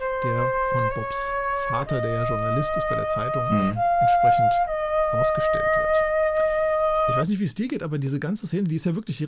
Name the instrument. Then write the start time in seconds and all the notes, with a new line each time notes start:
flute
0.00 C5
0.90 C#5
1.85 D#5
3.75 F5
4.67 D#5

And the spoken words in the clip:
der von Bobs Vater, der ja Journalist ist bei der Zeitung, mhm. entsprechend ausgestellt wird. Ich weiß nicht, wie es dir geht, aber diese ganze Szene, die ist ja wirklich